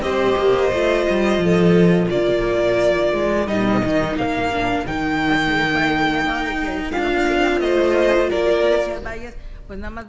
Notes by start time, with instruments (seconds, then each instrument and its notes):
0.00 cello C4, viola G4, violin C5 D#5
0.37 cello A#3
0.72 cello A3, viola F4
1.09 cello G3
1.37 cello F3, violin A4
2.10 cello A#3, violin A#4 D5
3.12 cello G#3
3.47 cello G3, viola D#4, violin D#5
3.84 cello D#3
4.16 cello A#3, violin F5
4.52 viola D4
4.85 cello D#3, viola D#4, violin G5
6.24 cello D#4
6.91 cello D4, viola F4, violin F5
7.60 cello A3, violin C5 D#5
8.29 cello A#3, violin A#4 D5